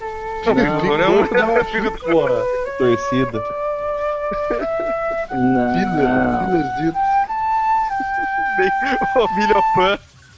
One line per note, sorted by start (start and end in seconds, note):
0.00 1.98 A4
2.01 2.65 B4
2.65 3.31 C#5
3.32 4.59 D5
4.59 5.25 E5
5.27 6.92 F#5
6.93 7.26 G5
7.27 7.89 A5
7.89 9.21 G5
9.23 9.89 A5